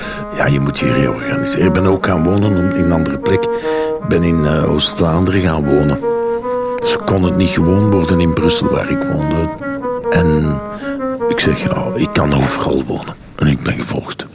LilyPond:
\new Staff \with { instrumentName = "bassoon" } { \time 4/4 \tempo 4 = 150 gis2 c'4 cis'4 | fis4 gis4 cis'2 | ais4 dis4 gis2~ | gis2 cis'4 ais4 |
b4 ais8 gis8 fis4 b4~ | b4 ais8 b8 cis'4 dis'4 | cis'8 b8 ais4 gis4 cis'8 c'8 | ais8 gis8 fis4 gis4 cis4 | }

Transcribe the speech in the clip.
ja, je moet je reorganiseren. Ik ben ook gaan wonen in een andere plek. Ik ben in eh, Oost-Vlaanderen gaan wonen. Ze kon het niet gewoon worden in Brussel, waar ik woonde. En ik zeg, ja, ik kan overal wonen. En ik ben gevolgd.